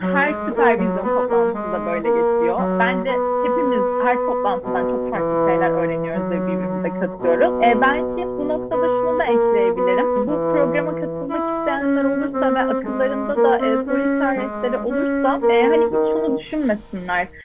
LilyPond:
\new Staff \with { instrumentName = "bassoon" } { \time 4/4 \tempo 4 = 117 fis8 gis8 ais8 fis8 b8 ais8 gis4 | ais4 fis4 b2~ | b4 b,4 e2 | fis2 b,2~ |
b,4 b4 ais4 b4 | e2 e'4 cis'4 | c'4 gis4 ais8 c'8 cis'4 | gis4 cis'4 ais4 dis4 | }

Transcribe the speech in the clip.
her süpervizyon toplantısı da böyle geçiyor. Bence hepimiz her toplantıdan çok farklı şeyler öğreniyoruz ve birbirimize katıyoruz. E, belki bu noktada şunu da ekleyebilirim. Bu programa katılmak isteyenler olursa ve akıllarında da e, soru işaretleri olursa e, hani hiç şunu düşünmesinler.